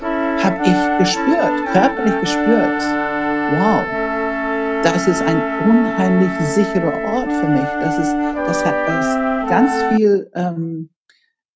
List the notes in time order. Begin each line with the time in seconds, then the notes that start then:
0.00 C#4 E4 A4 E5
0.56 D4 F#5
1.11 C#4 E4 A5
1.36 B3 D4
1.63 C#4 E4 G5
1.94 A3 C#4 F#5
2.06 G5
2.22 D4 F#5
2.76 D3
3.86 A3 C#4 E5
7.23 D4 F#5
8.34 B3 G4 D5
8.89 C4 E5
9.41 A3 A4 F#5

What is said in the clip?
habe ich gespürt, körperlich gespürt, wow, das ist ein unheimlich sicherer Ort für mich. Das ist, das hat was ganz viel ähm,